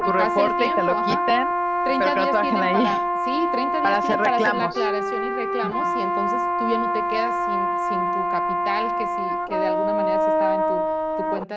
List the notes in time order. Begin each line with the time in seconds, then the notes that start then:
0.00 F4
4.74 G4
5.71 F4
9.49 D#4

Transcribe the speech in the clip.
tu reporte y te lo quiten. 30 días tienen para, sí, 30 días hacer para hacer la aclaración y reclamos y entonces tú ya no te quedas sin, sin tu capital que sí, que de alguna manera sí estaba en tu, tu cuenta